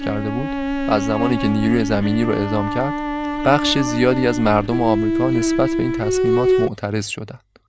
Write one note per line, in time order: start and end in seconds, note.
0.00 2.00 C#4
2.02 4.68 D4
4.69 6.02 E4
6.02 6.68 F#4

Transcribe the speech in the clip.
کرده بود و از زمانی که نیروی زمینی رو اعزام کرد بخش زیادی از مردم آمریکا نسبت به این تصمیمات معترض شدند.